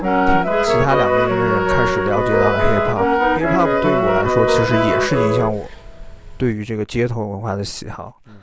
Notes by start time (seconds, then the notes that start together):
0.00 F#3 C#4 A#4 F#5
0.43 G#3 G#4 B4 E5
0.65 A#3 C#5
0.86 B3 F#4 D#5
1.06 B4
1.27 F#3 A#4 C#5
2.11 B3 B4 D#5
2.30 A#3
2.52 G#3 G#4 E5
2.96 A#3 C#4 A#4 F#5
3.18 B3 D#4
3.39 C#4 E4 G#4 E5
3.58 G#4 B4 D#5
3.81 F#3 F#4 E5
4.06 A#4
4.22 B3 B4 D#5
4.46 A#3
4.65 G#3 E4 E5
4.86 F#4
5.07 E3 G#4 C#5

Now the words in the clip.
听其他两个音乐人开始了解到了 hip hop，hip hop 对我来说其实也是影响我 对于这个街头文化的喜好，